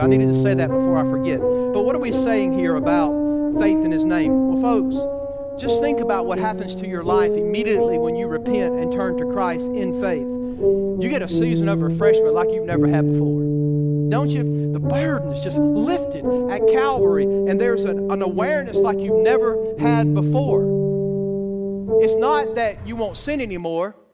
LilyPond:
\new Staff \with { instrumentName = "tuba" } { \time 4/4 \tempo 4 = 85 c4 c'4 b4 c'4 | d'4 dis'4 c'4 cis'4 | ais4 fis4 gis4 ais4 | b2. g8 fis8 |
e4 a4 d2~ | d4 cis'4 d'8 cis'8 b8 a8 | g2 fis8 g8 a4 | d4 g2 a4 | }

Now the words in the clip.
I needed to say that before I forget. But what are we saying here about faith in his name? Well, folks, just think about what happens to your life immediately when you repent and turn to Christ in faith. You get a season of refreshment like you've never had before. Don't you? The burden is just lifted at Calvary, and there's an, an awareness like you've never had before. It's not that you won't sin anymore,